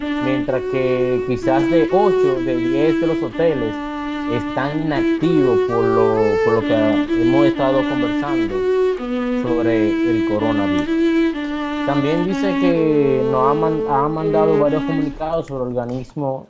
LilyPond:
\new Staff \with { instrumentName = "viola" } { \time 4/4 \tempo 4 = 127 d'4 fis'2 e'4 | fis'4 e'2 d'4~ | d'2~ d'8 e'8 fis'4 | g'4 a'4 d'4 e'4 |
d'4. e'8 fis'4 b4 | e'2 d'4 e'4 | d'2 cis'4 a4~ | a2 gis4 cis'4 | }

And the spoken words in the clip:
mientras que quizás de 8 de 10 de los hoteles están inactivos por lo, por lo que hemos estado conversando sobre el coronavirus. También dice que nos ha, ha mandado varios comunicados sobre el organismo